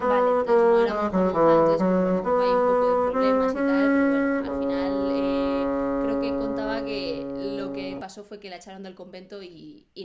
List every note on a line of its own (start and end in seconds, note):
0.00 0.44 B3
0.46 0.87 A#3
0.87 1.10 G#3
1.12 1.33 F#3
1.33 1.77 E3
1.78 2.22 F#3
2.23 3.12 B3
3.12 3.53 C4
3.53 4.42 C#4
4.45 8.01 C#3